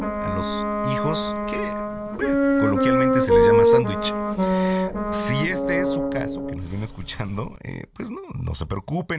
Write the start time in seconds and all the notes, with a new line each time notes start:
0.00 G#3
2.19 C#4
2.73 C4
3.27 A#3
3.82 G#3
4.36 F#3
4.93 G#3
5.47 C#3